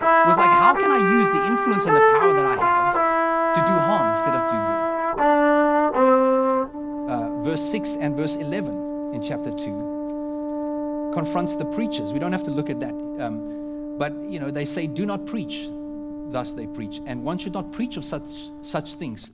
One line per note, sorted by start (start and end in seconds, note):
0.01 0.37 E4
0.37 0.74 F4
0.75 1.86 G4
1.87 2.21 A4
2.21 2.58 G4
2.61 2.95 F4
2.95 5.17 E4
5.19 5.93 D4
5.94 6.66 C4
6.66 19.25 D4